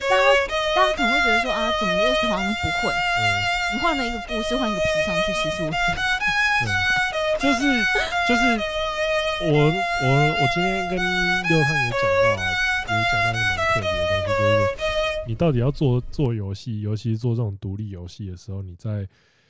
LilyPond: \new Staff \with { instrumentName = "violin" } { \time 4/4 \tempo 4 = 126 cis''4 dis''4 f''4 dis''4~ | dis''4 f''2.~ | f''4 dis''2. | f''8 fis''8 gis''4 fis''4 dis''8 f''8 |
fis''4 f''4 dis''2 | f''2. fis''4 | gis''4 cis''4 fis''4 f''4 | fis''8 e''8 dis''4 cis''4 dis''4 | }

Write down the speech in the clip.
大家大家可能会觉得说啊，怎么又是同样不会？嗯，你换了一个故事，换一个皮上去，其实我觉得还是喜欢。就是就是我我我今天跟六探也讲到啊。也讲到一个蛮特别的东西，就是说，你到底要做做游戏，尤其是做这种独立游戏的时候，你在